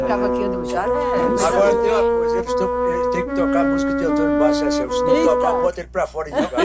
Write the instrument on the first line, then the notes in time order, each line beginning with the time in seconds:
bassoon
0.00 B2
0.83 B3
1.63 A#3
2.45 B3
3.25 C#4
4.05 D4
4.87 B3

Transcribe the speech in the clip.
O cavaquinho do Jader é. Agora tem uma coisa, eles, tão, eles têm que tocar a música de Antônio Barros Cecel. Se não Eita. tocar, bota ele pra fora e jogar.